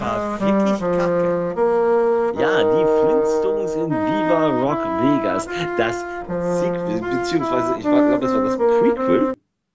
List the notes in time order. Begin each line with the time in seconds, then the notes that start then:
0.00 G#3
0.39 G3
0.79 F3
1.55 A#3
2.34 D#3
3.88 D#4
4.68 E4
5.45 F4
6.27 F3
7.01 F4
7.38 E4
7.83 D4
8.20 C4
8.57 A#3
8.95 C4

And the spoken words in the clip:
war wirklich kacke. Ja, die Flintstones in Viva Rock Vegas. Das Sequel, beziehungsweise ich glaube, es war das Prequel.